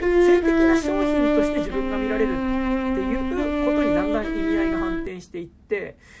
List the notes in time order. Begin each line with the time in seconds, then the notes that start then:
0.00 F4
0.42 E4
0.83 D4
1.70 C4
3.36 D4
4.23 E4